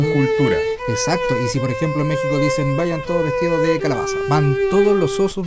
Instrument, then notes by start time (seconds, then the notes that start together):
violin
0.00 A4
0.78 B4
1.54 C5
3.06 B4
3.79 G4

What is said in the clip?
osos. cultura. Exacto, y si por ejemplo en México dicen vayan todos vestidos de calabaza, van todos los osos